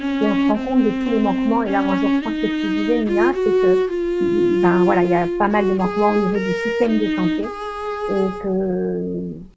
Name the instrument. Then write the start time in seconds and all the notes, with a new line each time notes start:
viola
0.00 C#4
0.55 C4
1.67 C#4
2.21 D#4
3.08 F4
3.33 F#4
3.88 F4
5.50 F#4
5.80 G#4
6.35 A#4
6.87 D#4
7.43 G#4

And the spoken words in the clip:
et on se rend compte de tous les manquements. Et là, moi, je reprends ce que tu disais, Nina, c'est que ben, voilà, il y a pas mal de manquements au niveau du système de santé et que,